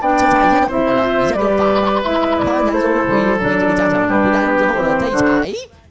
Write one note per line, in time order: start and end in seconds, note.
0.00 0.68 B3
0.00 0.68 D4
0.00 0.67 D5
0.00 0.69 G5
0.67 1.34 C4
0.67 1.01 E4
0.67 1.35 C5
0.67 1.33 E5
1.01 1.35 F4
1.33 2.02 G3
1.33 2.04 G4
1.33 2.72 B4
1.33 2.01 D5
2.04 2.71 G#3
2.04 3.39 E4
2.04 2.38 E5
2.38 2.72 D5
2.71 3.06 A3
2.71 4.08 A4
2.71 3.40 C5
3.10 3.38 G3
3.38 4.06 F#3
3.38 4.75 D4
3.38 4.10 D5
4.08 4.41 G3
4.08 5.10 G4
4.08 4.73 B4
4.41 4.74 B3
4.73 5.08 E3
4.73 5.11 C4
4.73 5.41 C5
5.11 5.45 D3
5.11 5.45 D4
5.11 5.45 F#4